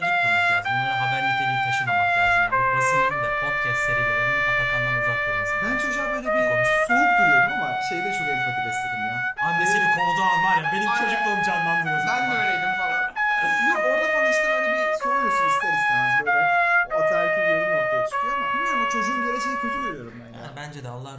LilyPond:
\new Staff \with { instrumentName = "trumpet" } { \time 4/4 \tempo 4 = 96 f''4 g''2 f''4 | c''4 d''2.~ | d''2 dis''4 f''4 | fis''2. gis''4 |
ais''4 gis''2 fis''4~ | fis''4 gis''4 dis''2 | cis''4 gis''4 f''4 dis''4~ | dis''4 cis''2. | }